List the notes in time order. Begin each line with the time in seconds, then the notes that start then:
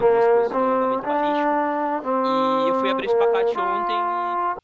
0.00 A#3
0.52 C4
1.04 D4
2.02 C4
3.04 A#3
3.55 F4